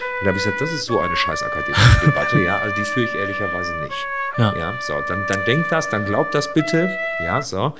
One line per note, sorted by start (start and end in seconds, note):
0.00 0.85 B4
0.88 1.31 C#5
1.31 3.89 D5
3.89 4.32 C#5
4.33 6.57 D5
6.57 7.44 E5